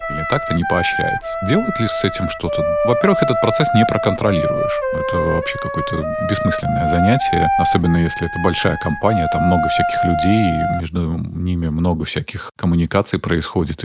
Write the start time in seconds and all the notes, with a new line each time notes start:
0.00 E5
0.61 G5
1.21 E5
2.45 D5
3.00 E5
3.59 F5
3.88 E5
4.21 D5
4.81 C5
5.41 C#5
6.01 D#5
6.61 F5
7.18 G5
7.83 G#5
9.02 F5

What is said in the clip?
Или так-то не поощряется. Делает ли с этим что-то? Во-первых, этот процесс не проконтролируешь. Это вообще какое-то бессмысленное занятие. Особенно если это большая компания, там много всяких людей, между ними много всяких коммуникаций происходит,